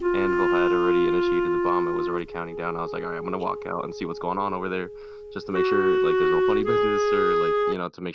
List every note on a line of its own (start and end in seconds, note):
0.00 2.21 F4
2.21 5.52 G#4
5.52 6.63 F#4
6.63 7.74 G#4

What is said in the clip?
Anvil had already initiated the bomb. It was already counting down. I was like, "All right, I'm to walk out and see what's going on over there, just to make sure like there's no funny business or like you know to make